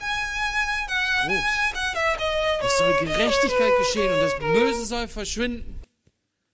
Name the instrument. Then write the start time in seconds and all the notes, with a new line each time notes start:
violin
0.00 G#5
0.88 F#5
1.28 G#5
1.74 F#5
1.94 E5
2.18 D#5
2.61 C#5
3.06 D#5
3.28 C#5
3.48 B4
3.95 C#5
4.40 A#4